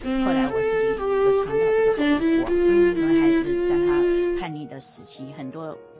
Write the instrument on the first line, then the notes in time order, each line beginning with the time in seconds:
viola
0.04 C4
0.49 A4
0.97 G4
1.49 A4
1.97 D4
2.19 E4
2.47 F4
2.95 E4
3.44 F4